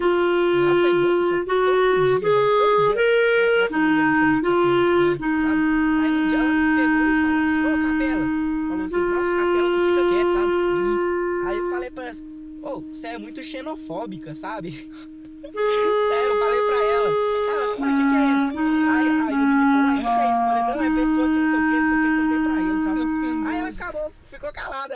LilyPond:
\new Staff \with { instrumentName = "clarinet" } { \time 4/4 \tempo 4 = 81 f'2 fis'4 gis'4 | ais'4 dis'4 f'4 dis'4~ | dis'1 | f'1 |
dis'1~ | dis'4 gis'2. | cis'4 dis'4 cis'4 ais4 | dis'1 | }